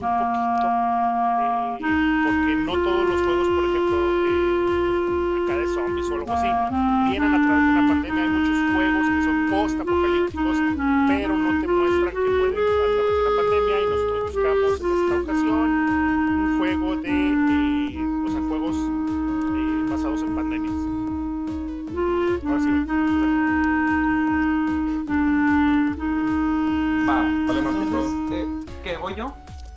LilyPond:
\new Staff \with { instrumentName = "clarinet" } { \time 4/4 \tempo 4 = 67 ais2 dis'4 f'4~ | f'2. ais8 c'8 | d'4 dis'2 f'8 dis'8 | cis'8 dis'8 f'8 fis'8 gis'2 |
g'8 f'8 dis'2 d'4 | dis'1~ | dis'8 f'8 d'8 dis'2~ dis'8 | d'4 dis'2. | }